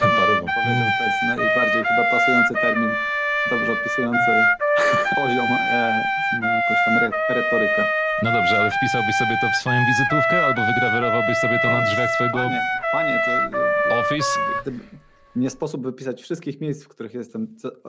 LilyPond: \new Staff \with { instrumentName = "trumpet" } { \time 4/4 \tempo 4 = 131 d''4 g''2 dis''4 | f''4. dis''8 d''2~ | d''4 f''4 d''4 g''4~ | g''2 f''4. dis''8~ |
dis''2 f''4 g''4~ | g''4 gis''4 e''4 fis''4 | e''2. fis''4 | e''4. d''4. cis''4 | }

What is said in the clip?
Parową. Powiedział, mm. to jest najbardziej chyba pasujący termin, dobrze opisujący poziom, e, moją jakąś tam re, retorykę. No dobrze, ale wpisałbyś sobie to w swoją wizytówkę albo wygrawerowałbyś sobie to o, na drzwiach swojego... Panie, panie, to... Office? Gdyby, nie sposób wypisać wszystkich miejsc, w których jestem